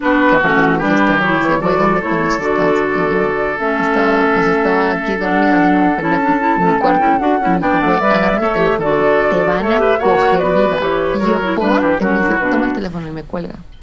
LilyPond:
<<
  \new Staff \with { instrumentName = "flute" } { \time 4/4 \tempo 4 = 150 b'4 fis'4 b'4 cis''4 | d''4 cis''4 d''2~ | d''4 e''2.~ | e''4 fis''2 a''4~ |
a''4 g''4 fis''4 g''8 fis''8 | e''2 d''2 | e''4 fis''4 d''4 cis''4~ | cis''4 b'4 ais'4 b'4 | }
  \new Staff \with { instrumentName = "oboe" } { \time 4/4 fis'2 g'2 | a'1~ | a'1~ | a'1~ |
a'2. d''4~ | d''4 cis''4 a'2 | cis''8 b'8 cis''4 b'2 | ais'4 b'8 g'8 fis'2 | }
  \new Staff \with { instrumentName = "clarinet" } { \time 4/4 d'4 cis'4 d'4 e'4 | fis'4 e'4 fis'2~ | fis'4 cis'2.~ | cis'4 d'2 e'8 d'8 |
e'8 cis'8 d'8 e'8 fis'8 e'8 d'4 | b'4 a'8 g'8 fis'2 | a'8 g'8 fis'2 g'4 | fis'8 e'8 d'4 cis'8 d'16 e'16 d'4 | }
  \new Staff \with { instrumentName = "bassoon" } { \time 4/4 b4 a4 g4 fis8 e8 | fis8 g8 a4 d2~ | d4 a2.~ | a4 d'2 cis'4~ |
cis'8 a8 b8 cis'8 d'8 cis'8 b8 a8 | g4 a4 d2 | a4 ais4 b4 e4 | fis4 g8 e8 fis4 b,4 | }
>>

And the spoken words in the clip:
que aparte es muy fiestera y me dice, güey, ¿dónde coños estás? Y yo estaba, o sea, estaba aquí dormida haciéndome pendeja en mi cuarto. Y me dijo, güey, agarra el teléfono, te van a coger viva. Y yo, por, y me dice, toma el teléfono y me cuelga.